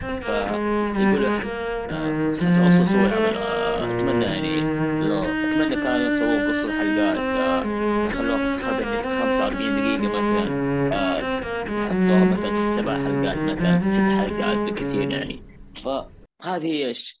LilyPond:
\new Staff \with { instrumentName = "cello" } { \time 4/4 \tempo 4 = 126 c'8 ais8 gis4 g8 gis8 ais4 | dis4 f4 g8 a8 ais4 | ais,4 dis2 dis'4 | d'2 dis'4 c'4 |
gis4 cis'4 c'8 ais8 c'4 | cis'4 gis4 cis4 cis'8 c'8 | ais8 gis8 fis4 gis4 cis4 | dis8 f8 g4 gis4 cis4 | }